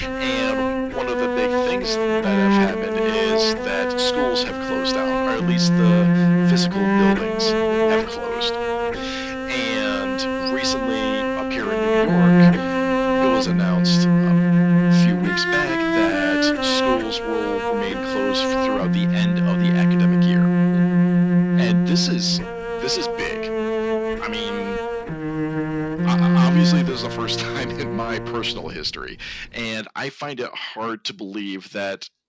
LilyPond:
\new Staff \with { instrumentName = "cello" } { \time 4/4 \tempo 4 = 67 c'4 b4 a8 g8 a4 | b4 c'4 f4. g8 | a4 ais4 c'2~ | c'4 a8 f8 c'4 f4~ |
f4 f'8 e'8 d'8 c'8 ais4 | c'4 f2.~ | f4 ais4 a4 ais4 | dis4 f4 ais,2 | }